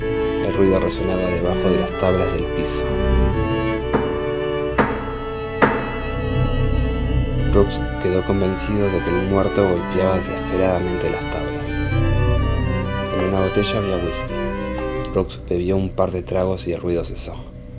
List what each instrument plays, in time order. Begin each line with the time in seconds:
0.00 cello A3, viola C#4, violin E4 A4
0.46 cello G#3, viola E4, violin B4
0.95 cello A3, violin A4 C#5
1.41 cello F#3, viola F#4, violin D5
1.90 cello C#3, viola G4, violin E5
2.37 cello D3, viola F#4, violin D5
2.87 cello G3
3.32 cello A3, viola E4, violin C#5
3.80 cello D3, viola F#4, violin D5
4.76 cello A3, viola C#4, violin E5
7.36 viola D4, cello D4, violin F#5
8.32 cello C#4
8.80 cello B3, violin B4 G5
9.28 cello A3, violin F#4 F#5
9.76 cello G3, violin B4 E5
10.24 cello A3, viola C#4, violin A4
10.70 cello D3, viola D4, violin F#5
11.66 cello D4, violin G5
11.89 cello C4, viola E4, violin D5
12.02 violin A5
12.13 cello B3, viola F#4
12.37 cello A3, viola G4, violin A#5
12.63 cello F#3, violin C5
12.84 cello G3, violin B4 D5
13.08 cello A3, violin C5
13.32 cello B3, violin D5 G5
13.56 cello G3
13.80 cello C4, violin D#5
14.05 violin C5
14.27 cello G3, viola F4, violin B4 D5
14.53 viola D#4, violin C5
14.76 cello C3, violin G4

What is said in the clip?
El ruido resonaba debajo de las tablas del piso. Brooks quedó convencido de que el muerto golpeaba desesperadamente las tablas. En una botella había whisky. Brooks bebió un par de tragos y el ruido cesó.